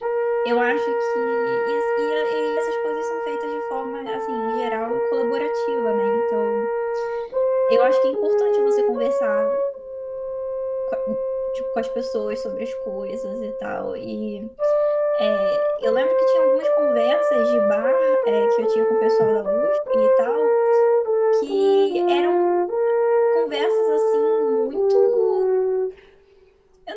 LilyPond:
\new Staff \with { instrumentName = "horn" } { \time 4/4 \tempo 4 = 74 ais'1~ | ais'4 a'4 ais'2~ | ais'4 c''4 gis'4 cis''4 | c''1~ |
c''2 d''4. c''8~ | c''8 d''4. c''8 ais'8 a'4 | d''8 c''8 ais'4 a'8 g'8 f'4 | ais'4 a'4. g'8 fis'4 | }